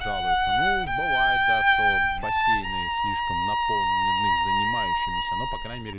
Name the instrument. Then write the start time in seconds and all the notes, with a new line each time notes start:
violin
0.00 F#5
0.86 G5
2.21 A5
2.63 A#5